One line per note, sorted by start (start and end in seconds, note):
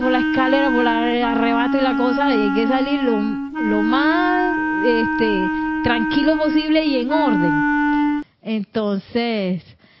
0.00 1.16 D#4
1.19 3.51 C#4
3.51 7.04 D#4
7.06 8.22 D4